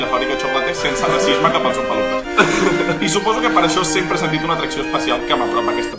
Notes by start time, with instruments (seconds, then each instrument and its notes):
0.00 cello D#4, viola G4, violin C5 G5
0.37 cello F4
0.74 cello G4, violin B4 D5
1.47 cello C4, violin C5 D#5
2.22 cello D4, viola F4, violin A#4 F5
2.98 viola D#4, cello D#4, violin G5
3.73 cello D#3
4.46 cello D#4
4.82 violin G#5
5.17 cello D4, viola F4, violin A#5